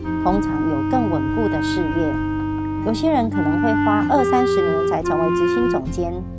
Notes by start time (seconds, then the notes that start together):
0.00 D#4
3.30 D4
4.14 G4
5.02 F4